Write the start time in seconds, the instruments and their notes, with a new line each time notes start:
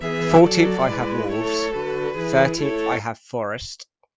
0.00 cello E3, viola B3, violin G#4 E5
0.40 cello F#3, viola F#4, violin A4 D5
0.85 cello G#3, viola E4, violin B4
1.28 cello A3, violin A4 C#5
1.72 cello D3, viola F#4, violin B4
2.13 cello E3, viola E4, violin G#4
2.58 cello A3, violin A4 C#5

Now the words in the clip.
14th, I have Wolves. 13th, I have Forest.